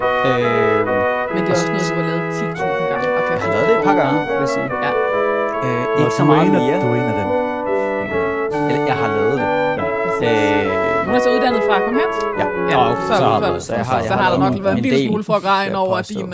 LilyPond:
<<
  \new Staff \with { instrumentName = "trumpet" } { \time 4/4 \tempo 4 = 141 dis''4 e''4 dis''4 e''4~ | e''2 fis''4 d''4 | e''4 fis''4. e''8 d''4~ | d''4 cis''2 fis''4~ |
fis''2 e''2 | fis''2 g''4 e''4 | fis''4 e''4 dis''4 e''8 dis''8 | cis''4 b'4 a'4 gis'4 | }
  \new Staff \with { instrumentName = "horn" } { \time 4/4 b'1~ | b'2 cis''4 b'4 | a'4. b'8 cis''4 b'4~ | b'4 a'2.~ |
a'4 b'2 a'4~ | a'2 b'4 a'4~ | a'2 b'2 | a'4 gis'4. fis'4 f'8 | }
  \new Staff \with { instrumentName = "trombone" } { \time 4/4 fis'4 gis'4 fis'4 gis'4~ | gis'2 fis'2 | e'4 d'4 cis'4 fis'4 | e'2. d'4~ |
d'2. cis'4 | d'4 cis'4 d'4 e'4 | d'4 e'4 fis'4 gis'8 fis'8 | e'4 d'8 cis'2~ cis'8 | }
  \new Staff \with { instrumentName = "tuba" } { \time 4/4 b4 gis8 a8 b4 e4~ | e2 ais4 b4 | cis'4 d'4 ais4 b8 a8 | gis4 a2 d'4 |
cis'4 b4 g4 a4 | d4 a4 b4 cis'4 | d'4 cis'4 b8 a8 gis4 | a8 gis8 fis8 f8 fis4 cis4 | }
>>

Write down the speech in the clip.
Øhm, Men det er Og også så- noget, du har lavet 10.000 gange. Og kan jeg har lavet det et par gange, vil jeg sige. Ja. Øh, ikke Nå, så er meget en af, mere. du er en af dem. Jeg er en af dem. Eller, jeg har lavet det. Ja. Præcis. Øh, Jonas er uddannet fra Kong Hans. ja. Nå, okay, så har så, det- så, så så, jeg så, har- så, har har der nok været en lille smule for jeg over din...